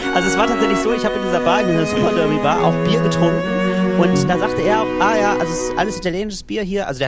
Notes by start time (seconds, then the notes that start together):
0.00 A#3 C#4 F#4 F#5
0.43 E5
0.83 B3 D#5
1.71 G#3 G#4
2.57 E3 C#5
3.42 F#3 A#3 F#4
4.27 B2 D#4
4.33 B4